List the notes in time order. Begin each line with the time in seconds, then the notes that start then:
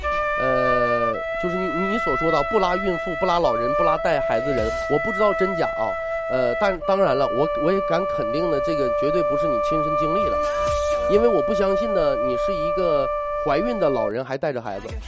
0.02 D5
1.13 E5
3.42 D5
3.95 E5
6.79 D5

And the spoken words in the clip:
呃，就是你你所说的不拉孕妇、不拉老人、不拉带孩子人，我不知道真假啊。呃，但当然了，我我也敢肯定的，这个绝对不是你亲身经历的，因为我不相信呢，你是一个怀孕的老人还带着孩子，